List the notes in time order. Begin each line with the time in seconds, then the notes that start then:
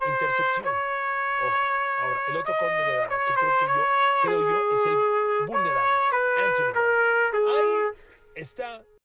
0.00 C5
0.64 C#5
2.45 D#5
3.09 C#5
3.36 C5
3.67 C#5
4.27 G#4
5.52 C#5
6.11 B4
6.74 A#4
7.33 G#4